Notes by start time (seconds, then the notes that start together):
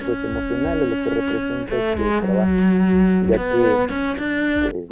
0.00 C#4
1.69 A3
1.97 G#3
2.22 F#3
3.36 B3
3.89 C#4
4.18 D4